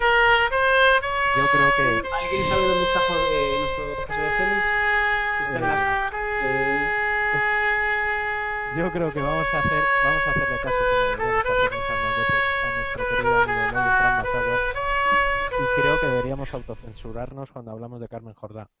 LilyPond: \new Staff \with { instrumentName = "oboe" } { \time 4/4 \tempo 4 = 118 ais'4 c''4 cis''2 | c''1 | gis'2. g'4 | gis'1~ |
gis'2 cis''2~ | cis''4 b'4 a'8 b'8 cis''4~ | cis''4. b'8 ais'8 gis'8 fis'4 | b'4 cis''4. b'4. | }